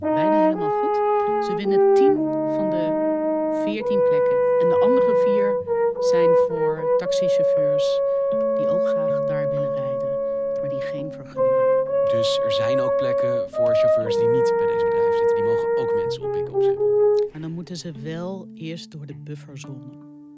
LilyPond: \new Staff \with { instrumentName = "horn" } { \time 4/4 \tempo 4 = 111 dis'4 gis'2 g'4 | dis'2. b'4~ | b'2~ b'8 ais'8 b'4 | ais'8 b'8 cis''2.~ |
cis''1~ | cis''4 c''4 cis''2~ | cis''4 dis''4 ais'2~ | ais'2 gis'8 g'8 gis'4 | }